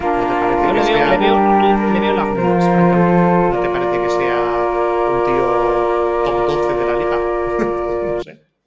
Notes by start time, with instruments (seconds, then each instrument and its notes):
0.00 cello A#3, saxophone D4, flute F4 A#4
0.58 cello A3
1.16 cello G3, flute G4
1.80 flute A#4
2.34 cello F3, saxophone F4, flute C5
2.95 flute A4
3.51 cello A#3, flute A#4 D5